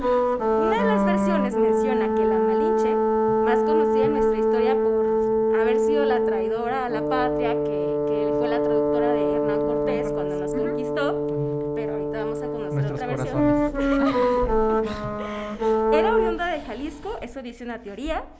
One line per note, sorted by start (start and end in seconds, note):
0.00 0.37 B3
0.38 0.75 A3
0.76 1.49 G3
1.49 6.87 A3
6.88 13.33 D3
13.33 13.70 D4
13.72 14.09 C#4
14.10 14.46 B3
14.46 14.83 A3
14.83 15.57 G#3
15.58 16.32 A3